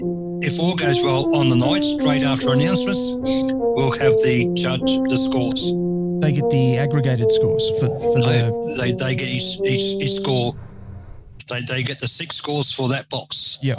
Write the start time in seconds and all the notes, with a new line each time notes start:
0.00 F3
0.81 F4
1.21 E4
1.62 D4
1.98 C4
2.41 B3
3.22 C4
3.59 A#3
3.99 A3
4.37 F3
4.80 C4
5.61 F3
6.39 A#3
7.19 A3
8.01 A#3
8.81 F#3
9.57 G3